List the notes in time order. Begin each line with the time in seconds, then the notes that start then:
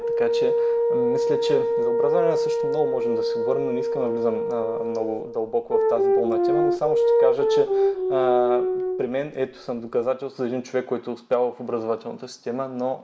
0.00 A#4
5.69 A4
5.96 G4
6.23 F4
6.82 A#4
7.38 A4
7.66 G4
7.93 F#4